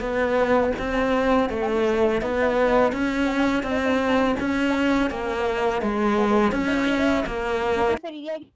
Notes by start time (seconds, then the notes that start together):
0.00 B3
0.78 C4
1.49 A3
2.21 B3
2.92 C#4
3.63 C4
4.40 C#4
5.10 A#3
5.82 G#3
6.52 C#4
7.26 A#3